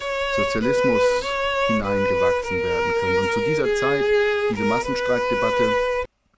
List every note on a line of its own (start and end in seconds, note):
0.00 0.60 C#5
0.61 1.21 B4
1.21 1.82 C#5
1.83 2.42 B4
2.42 3.63 A#4
3.63 4.53 G#4
4.55 4.83 A#4
4.83 6.04 B4